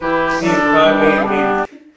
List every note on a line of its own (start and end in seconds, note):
0.00 0.41 E3
0.00 0.43 E4
0.00 0.42 G4
0.00 0.39 B4
0.41 0.61 F#3
0.41 1.25 D4
0.41 0.85 A4
0.41 0.83 D5
0.63 0.82 D3
0.82 1.65 G3
0.82 1.25 G4
0.82 1.25 B4
1.25 1.65 B3
1.25 1.65 D4
1.25 1.65 G4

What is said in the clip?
die Frage liegt,